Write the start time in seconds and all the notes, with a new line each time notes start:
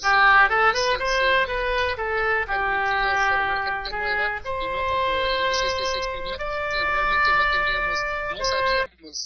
0.02 G4
0.49 A4
0.73 B4
0.99 C5
1.47 B4
1.97 A4
2.47 G4
3.90 G#4
4.44 C5
6.38 D5
8.39 C5